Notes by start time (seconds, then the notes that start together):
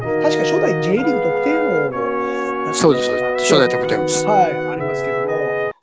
0.00 D#3 A#3 F#4 D#5
0.96 G#3 B3 G#4 F5
1.91 A#3 C#4 F#4 C#5
2.86 B3 D#5
3.34 E5
3.58 D#5
3.82 D#3 F#5
4.76 C#3 G#4 E5
5.27 D#5